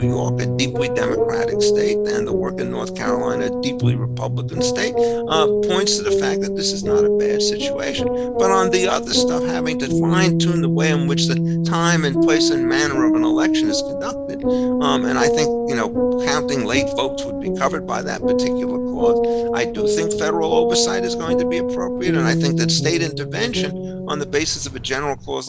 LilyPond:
\new Staff \with { instrumentName = "tuba" } { \time 4/4 \tempo 4 = 79 b,4 b8 ais8 gis4 fis4 | b4 b,4 b8 ais8 gis4 | g4 gis4 cis'8 b8 ais4 | b4 e2. |
e'4 dis'4 cis'4 b4 | ais4 b4 cis'4 fis4 | b4 ais4 gis4 ais4 | b4 e4 cis4 fis4 | }